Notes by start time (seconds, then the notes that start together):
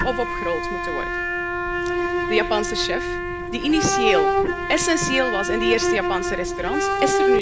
0.00 F4
3.70 G4
4.46 F4
6.66 G4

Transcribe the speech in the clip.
of opgerold moeten worden. De Japanse chef, die initieel essentieel was in die eerste Japanse restaurants, is er nu